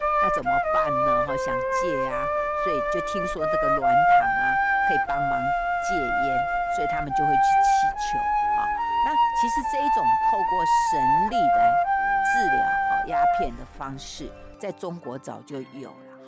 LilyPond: \new Staff \with { instrumentName = "flute" } { \time 4/4 \tempo 4 = 142 d''4 f''8 dis''8 d''4 c''4~ | c''4 d''2. | dis''4 f''4 g''2 | f''1~ |
f''8. g''2 gis''4~ gis''16~ | gis''8. ais''2 a''4~ a''16~ | a''8. ais''4 a''4 f''4~ f''16 | g''2. f''4 | }